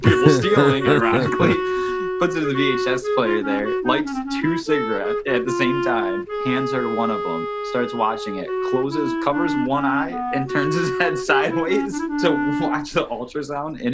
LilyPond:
\new Staff \with { instrumentName = "clarinet" } { \time 4/4 \tempo 4 = 149 fis'4 gis'4 fis'8 f'8 fis'4~ | fis'2 gis'16 fis'4~ fis'16 gis'8 | f'8 cis'8 fis'8 dis'8 cis'16 c'16 cis'8 e'8 a'8~ | a'8 gis'8 fis'8 f'2 gis'8~ |
gis'1~ | gis'4 fis'4 e'4 d'4 | cis'4 b4 fis'2 | g'8 e'8 cis'8 d'16 e'16 d'2 | }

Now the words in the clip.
people stealing, ironically. puts it in the VHS player there, lights two cigarettes at the same time, hands her one of them, starts watching it, closes, covers one eye, and turns his head sideways to watch the ultrasound. And